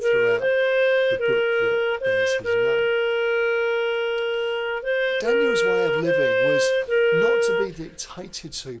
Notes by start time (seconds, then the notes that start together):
0.00 A#4
0.39 C5
1.19 A#4
2.00 C5
2.44 A#4
4.82 C5
5.24 A#4
6.04 C5
6.87 A#4